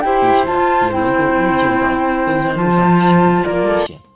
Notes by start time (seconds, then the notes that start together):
0.00 E4 G4 C5 G5
0.46 F4 A5
0.90 C4 E4 G5
2.54 F3 F4 A5
3.43 A#3 A#4 D5
3.66 A4